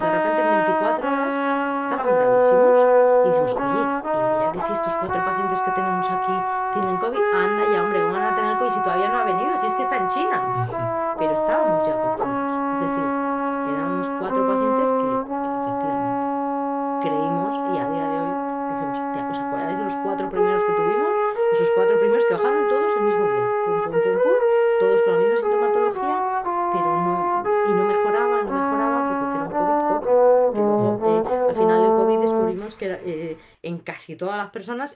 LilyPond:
\new Staff \with { instrumentName = "trombone" } { \time 4/4 \tempo 4 = 59 dis'4 cis'4 b4. cis'8 | dis'8 e'8 fis'2 gis'4 | fis'2~ fis'8 e'8 dis'4 | cis'2 c'4 cis'4~ |
cis'1 | gis'4 ais'4 gis'4. ais'16 b'16 | ais'4 gis'8 fis'8 f'4 gis'4 | cis'4 d'8 b8 gis8 a16 b16 a4 | }